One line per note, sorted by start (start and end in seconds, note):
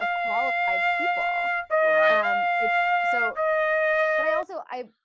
0.00 1.66 F5
1.70 2.22 D#5
2.22 3.34 F5
3.35 4.43 D#5